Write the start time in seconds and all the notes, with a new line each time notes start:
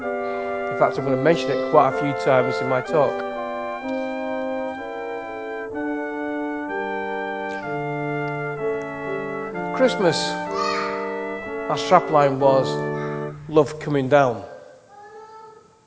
0.00 B3 G4 D5 F5
0.96 C4 C5 E5
1.90 A3 A4 F5
2.84 B3 G4 D5 G5
3.34 F4
3.81 C4 D#4 C5
4.75 C#4 E4 A#4
5.25 A4
5.70 D4 F#5
6.67 G3 A#4 G5
7.62 D3 A4 F5
8.57 A3 C#4 E5
9.05 G3
9.51 F3 D4 F5
10.00 G5
10.46 G3 A#4 E5
11.43 A3 C#4 A4
11.93 G4
12.38 D3 A3 F#4 D5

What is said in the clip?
In fact, I'm going to mention it quite a few times in my talk. Christmas, our strapline was love coming down.